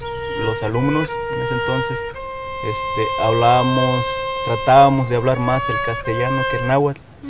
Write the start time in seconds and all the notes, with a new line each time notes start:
0.00 A#4
0.73 B4
1.07 A#4
2.14 C5
5.33 C#5
6.03 C5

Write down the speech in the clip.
los alumnos en ese entonces, este, hablábamos, tratábamos de hablar más el castellano que el náhuatl,